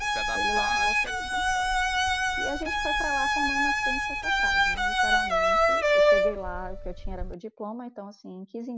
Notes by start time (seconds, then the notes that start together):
0.00 G#5
1.06 F#5
2.65 G#5
4.22 G5
4.77 F#5
5.29 E5
5.81 D5